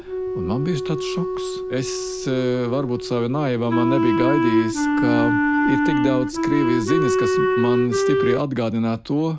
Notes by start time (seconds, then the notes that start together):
0.00 F#4
3.68 E4
4.73 D4
6.32 E4
6.85 F#4
7.89 G4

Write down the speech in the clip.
Un man bija tāds šoks. Es e, varbūt savā naivā man nebija gaidījis, ka ir tik daudz Krievijas ziņas, kas man stipri atgādināja to,